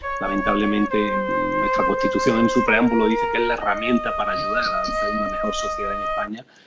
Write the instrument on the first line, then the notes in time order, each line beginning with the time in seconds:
flute
0.02 C#5
0.90 C5
2.66 A#4
3.59 D#5